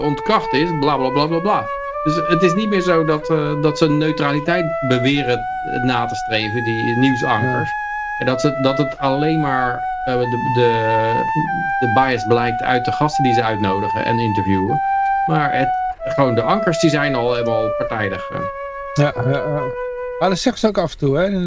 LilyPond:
\new Staff \with { instrumentName = "flute" } { \time 4/4 \tempo 4 = 94 a'4. b'8 cis''4 d''4 | cis''4 b'2 e''4 | fis''2 gis''2~ | gis''4 e''4 fis''2 |
a''2 g''4 fis''4~ | fis''8 g''8 a''2 g''4 | fis''4 e''2 d''4 | cis''2 b'2 | }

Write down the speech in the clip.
ontkracht is, bla bla bla bla bla. Dus het is niet meer zo dat, uh, dat ze neutraliteit beweren na te streven, die nieuwsankers. En dat, ze, dat het alleen maar de, de, de bias blijkt uit de gasten die ze uitnodigen en interviewen. Maar het, gewoon de ankers die zijn al helemaal partijdig. Ja, ja, ja. Ah, dat zeggen ze ook af en toe. Hè? In